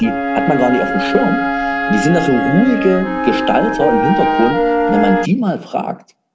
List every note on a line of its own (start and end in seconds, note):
0.00 2.25 C#3
0.00 3.02 C#4
0.00 3.77 G#4
0.00 2.65 F5
2.29 3.01 C#4
2.65 3.03 D#5
3.01 3.76 C4
3.01 4.50 D#4
3.01 3.79 G#5
3.77 4.14 A#3
3.77 4.92 A#4
3.77 4.52 G5
4.14 4.52 G#3
4.50 5.26 A#3
4.50 5.25 D4
4.50 5.26 F5
4.93 5.26 G#4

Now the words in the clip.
Die hat man gar nicht auf dem Schirm. Und die sind da so ruhige Gestalter im Hintergrund. Und wenn man die mal fragt,